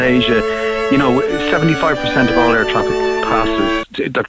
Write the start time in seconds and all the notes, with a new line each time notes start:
0.00 A3 A4 C#5 E5
1.27 D4 D5 F#5
1.63 C#4
1.95 B3 D4 G5
2.23 E4
2.56 A3 F#4 A5
3.24 E4 C#5
3.57 G5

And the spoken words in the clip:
Asia. You know, 75% of all air traffic passes that